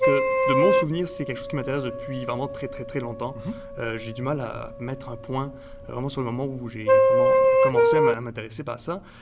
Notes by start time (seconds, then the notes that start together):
0.00 C5
0.85 C#5
6.85 C5
7.73 A#4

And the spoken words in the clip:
que de mon souvenir, c'est quelque chose qui m'intéresse depuis vraiment très très très longtemps. Mhm. Euh, j'ai du mal à mettre un point vraiment sur le moment où j'ai vraiment commencé à m'intéresser par ça.